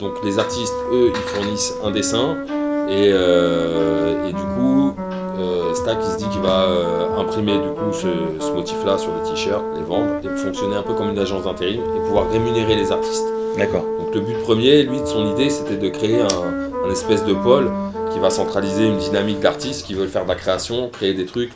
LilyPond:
\new Staff \with { instrumentName = "bassoon" } { \time 4/4 \tempo 4 = 97 b2. cis'4 | d'4 cis'4 d'4 g4 | fis4 b8 a8 g4 a4 | d8 e8 fis8 d8 a2 |
d'8 cis'8 b8 a8 gis4 a4~ | a1 | d2 d'8 cis'8 b8 a8 | g4 a4 d2 | }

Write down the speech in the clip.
Donc, les artistes, eux, ils fournissent un dessin et, euh, et du coup, euh, Stack il se dit qu'il va imprimer du coup ce, ce motif-là sur des t-shirts, les vendre et fonctionner un peu comme une agence d'intérim et pouvoir rémunérer les artistes. D'accord. Donc le but premier, lui, de son idée, c'était de créer un, un espèce de pôle qui va centraliser une dynamique d'artistes qui veulent faire de la création, créer des trucs,